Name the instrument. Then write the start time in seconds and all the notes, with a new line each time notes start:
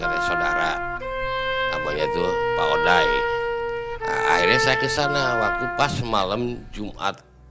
oboe
0.00 F4
1.00 C5
1.98 A#4
4.00 A4
5.00 F4